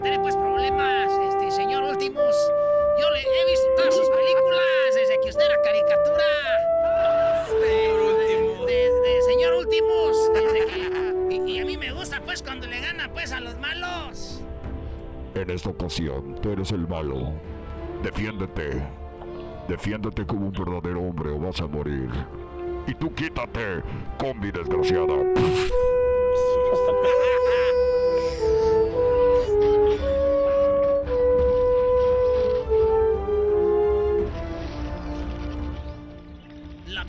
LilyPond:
\new Staff \with { instrumentName = "horn" } { \time 4/4 \tempo 4 = 56 g'2 d''4 c''4~ | c''4 d''4 e''4 a'4 | b'4 a'4 fis'4 a'4~ | a'1~ |
a'1~ | a'2. fis'4 | b'2~ b'8 a'8 b'8 gis'8 | cis''4 b'4. a'8 gis'4 | }